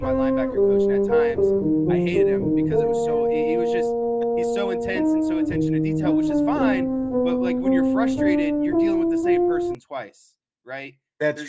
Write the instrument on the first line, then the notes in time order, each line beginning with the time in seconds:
tuba
0.01 C4
0.55 G3
1.09 A#3
1.36 G3
1.61 D#3
1.85 F3
2.14 G3
2.41 D#3
2.71 A#3
4.95 D#4
5.50 D#3
6.02 D#4
6.28 D4
6.57 C4
7.11 B3
7.63 C4
8.17 D4
8.72 E4
9.23 F4